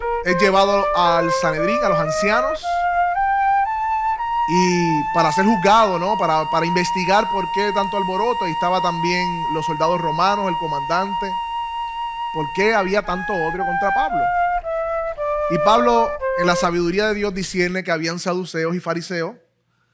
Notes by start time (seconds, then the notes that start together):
0.00 A#4
0.26 C5
0.54 D5
1.03 C5
1.56 D5
2.05 D#5
2.62 F5
3.14 G5
3.65 A5
4.17 A#5
4.70 A5
5.77 A#5
13.04 G#5
13.57 G5
14.08 F5
14.63 E5
15.16 D5
16.19 C5